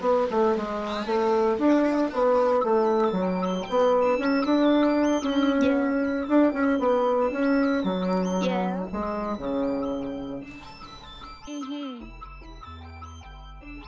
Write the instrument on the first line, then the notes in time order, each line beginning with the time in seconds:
bassoon
0.00 B3
0.30 A3
0.56 G#3
1.06 A3
1.58 D4
2.13 B3
2.63 A3
3.12 F#3
3.69 B3
4.18 C#4
4.44 D4
5.22 C#4
6.28 D4
6.53 C#4
6.78 B3
7.32 C#4
7.83 F#3
8.92 G#3
9.37 C#3